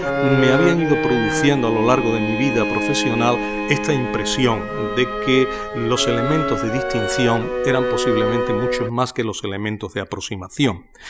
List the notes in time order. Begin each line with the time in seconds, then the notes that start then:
0.00 C#3 G#4 C#5 F5
0.37 C5
0.72 D#3 D#4 G5
0.78 A#4
1.49 G#3 C5 G#5
4.46 G#4 D#5
5.94 C#4 C#5 E5
6.66 A#3 F#4 F#5
7.40 B3 B4 D#5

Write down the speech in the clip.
me habían ido produciendo a lo largo de mi vida profesional esta impresión de que los elementos de distinción eran posiblemente muchos más que los elementos de aproximación.